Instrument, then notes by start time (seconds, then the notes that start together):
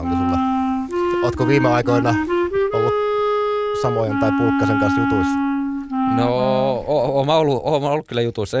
clarinet
0.00 C4
0.88 F4
1.33 D#4
1.83 C#4
2.02 D#4
2.26 F4
2.50 G4
2.69 G#4
4.05 C#4
5.87 C4
6.32 G#3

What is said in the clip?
Onko sulla, ootko viime aikoina ollut Samojan tai Pulkkasen kanssa jutuissa? No, oon mä ollut, oon mä ollut kyllä jutuissa.